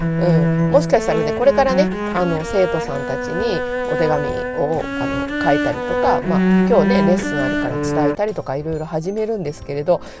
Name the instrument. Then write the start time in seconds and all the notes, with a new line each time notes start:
cello
0.00 E3
0.94 A3
1.42 G#3
1.69 F#3
1.92 G#3
2.18 C#4
2.40 A#3
2.87 B3
4.80 C#4
5.28 D4
5.73 B3
6.25 F#3
6.70 G3
7.22 D4
7.69 D3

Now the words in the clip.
うん、もしかしたらねこれからねあの生徒さんたちにお手紙をあの書いたりとか、まあ、今日ねレッスンあるから伝えたりとかいろいろ始めるんですけれど